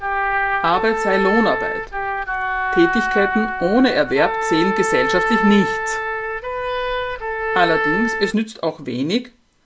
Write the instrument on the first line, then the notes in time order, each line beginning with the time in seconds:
oboe
0.00 G4
0.72 A4
1.91 G4
2.25 F#4
4.15 A4
6.42 B4
7.19 A4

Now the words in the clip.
Arbeit sei Lohnarbeit. Tätigkeiten ohne Erwerb zählen gesellschaftlich nichts. Allerdings, es nützt auch wenig,